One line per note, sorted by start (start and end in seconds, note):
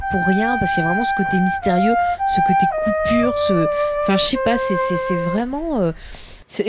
0.00 1.61 G5
1.61 2.15 F5
2.18 2.71 G5
2.71 3.22 D#5
3.22 4.30 D5
4.33 5.42 C5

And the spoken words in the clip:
pour rien parce qu'il y a vraiment ce côté mystérieux, ce côté coupure, ce. Enfin, je sais pas, c'est- c'est c'est vraiment. euh, c'est-